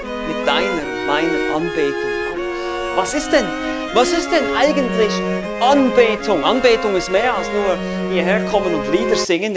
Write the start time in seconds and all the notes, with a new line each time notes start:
0.00 G#3 B3 B4 D#5
0.43 F5
0.80 D#4 F#4 A#4 F#5
1.56 F4 G#4 G#5
2.35 A#3 C#5 F#5
3.12 C4 D#4 D#5
3.86 C#4 F4 F5
4.25 G#4 C#5
4.65 F#3 A#4 D#5
5.41 G#3 G#4 C5
6.18 C#4 C#5 F5
6.57 C4
6.95 A#3 A#4
7.35 G#3
7.73 F#3 D#5
8.50 G#3 G#4 C5
8.87 F#4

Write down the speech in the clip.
mit deiner und meiner Anbetung aus? Was ist denn, was ist denn eigentlich Anbetung? Anbetung ist mehr als nur hierher kommen und Lieder singen.